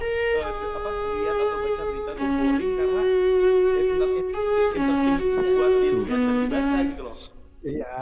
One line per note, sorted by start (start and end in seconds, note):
0.00 0.42 A#4
0.42 2.16 G#4
2.17 2.60 C#4
2.60 4.33 F#4
4.33 4.76 G#4
4.76 5.18 C#4
5.18 6.05 F#4
6.08 6.50 B3
6.50 6.93 C#4